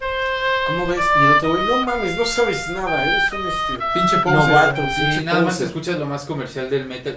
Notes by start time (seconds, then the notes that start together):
0.00 C5
0.96 D5
1.42 D#5
1.86 F5
2.86 G5
3.31 D#5
3.79 E5
4.26 F5
4.74 G5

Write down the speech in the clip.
¿cómo ves? Y el otro güey, no mames, no sabes nada, eres un este. Pinche poser. Novato. Sí, pinche nada más escuchas lo más comercial del metal.